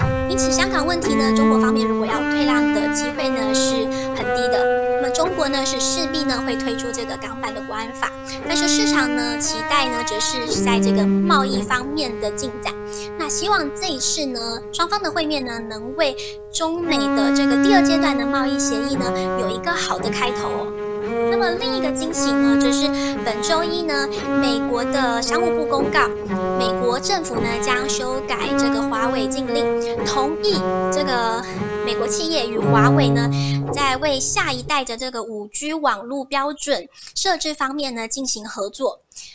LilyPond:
\new Staff \with { instrumentName = "double bass" } { \time 4/4 \tempo 4 = 57 c'4 a4 d'4 c'4 | b4 c'2. | d'4 dis'4 g4 gis4~ | gis1 |
cis'2 fis4 gis4 | ais8 c'8 cis'4 gis4 cis'8 c'8 | ais8 gis8 fis4 gis4 cis'8 c'8 | ais8 gis8 fis4 gis4 cis4 | }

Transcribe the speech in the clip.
因此香港问题呢，中国方面如果要退让的机会呢是很低的。那么中国呢是势必呢会推出这个港版的国安法，但是市场呢期待呢则是在这个贸易方面的进展。那希望这一次呢双方的会面呢能为中美的这个第二阶段的贸易协议呢有一个好的开头哦。那么另一个惊喜呢就是本周一呢美国的商务部公告，美国政府呢将修改这个华为禁令，同意这个。美国企业与华为呢，在为下一代的这个五 G 网络标准设置方面呢进行合作。